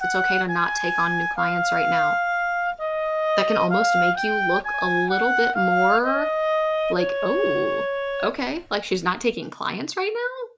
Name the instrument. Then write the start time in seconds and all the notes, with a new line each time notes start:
clarinet
0.00 F#5
0.47 G#5
1.36 F5
2.78 D#5
3.69 F5
4.15 G5
4.63 G#5
5.09 F#5
5.54 F5
6.02 D#5
6.96 C#5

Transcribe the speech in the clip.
It's okay to not take on new clients right now. That can almost make you look a little bit more like, oh, okay, like she's not taking clients right now.